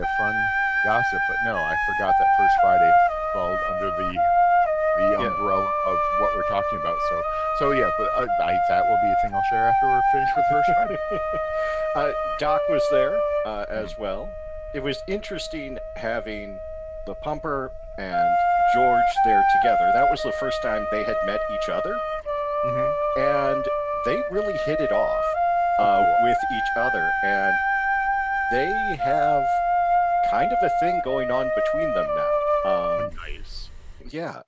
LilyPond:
\new Staff \with { instrumentName = "flute" } { \time 4/4 \tempo 4 = 58 g''4. gis''8 g''8 f''8 dis''4 | f''8 dis''8 d''2 dis''4 | f''4 g''4 f''8 dis''4. | d''4 dis''2.~ |
dis''4. f''4 g''8 f''8 dis''8~ | dis''4. d''2 dis''8~ | dis''8 f''4 g''2~ g''8 | f''2 dis''4 d''4 | }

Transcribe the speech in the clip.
of fun gossip, but no, I forgot that first Friday fell under the the Yeah. umbrella of what we're talking about. So so yeah, but uh, I that will be a thing I'll share after we're finished with first Friday. uh, Doc was there uh, Mm-hmm. as well. It was interesting having the pumper and George there together. That was the first time they had met each other, Mhm. and they really hit it off uh, Oh, cool. with each other. And they have kind of a thing going on between them now. Oh, Um, nice. yeah